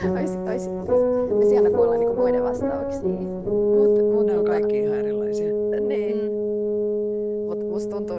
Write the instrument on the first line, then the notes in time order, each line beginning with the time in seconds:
tuba
0.01 F#3
0.88 B3
1.29 G#3
1.73 A#3
2.16 B3
2.60 C#4
3.02 F#3
3.45 G#3